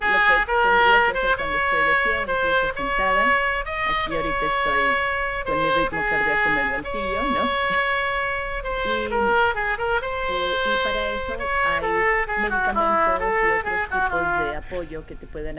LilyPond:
\new Staff \with { instrumentName = "oboe" } { \time 4/4 \tempo 4 = 132 gis'4 ais'4. c''8 cis''4~ | cis''4 c''4 cis''2 | dis''4 cis''2. | c''4 gis'2 cis''4~ |
cis''2. c''4 | ais'4 gis'8 ais'8 c''2~ | c''4 cis''4 a'4 gis'8 fis'8 | e'4 a'4 gis'8 fis'8 f'4 | }